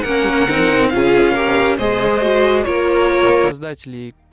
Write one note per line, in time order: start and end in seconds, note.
0.00 0.47 A#3
0.00 0.48 C#4
0.00 0.89 A#4
0.00 0.87 F#5
0.48 0.93 C4
0.48 0.91 D#4
0.89 1.78 C#4
0.89 1.34 F4
0.89 1.76 F5
0.95 1.33 G#4
1.33 1.78 G4
1.33 1.76 A#4
1.77 2.65 G#3
1.77 2.21 G#4
1.77 2.64 C5
1.77 2.63 D#5
2.21 2.64 F#4
2.63 3.52 A#3
2.63 3.51 F4
2.63 3.52 A#4
2.63 3.50 C#5